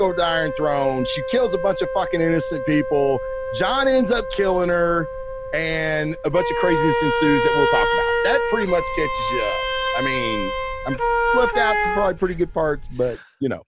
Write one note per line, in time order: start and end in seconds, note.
0.00 6.34 C5
6.34 8.65 A#4
8.67 10.98 C5
10.98 11.52 A#4
11.52 12.10 G#4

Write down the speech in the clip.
over the Iron Throne. She kills a bunch of fucking innocent people. Jon ends up killing her, and a bunch of craziness ensues that we'll talk about. That pretty much catches you up. I mean, left out some probably pretty good parts, but you know.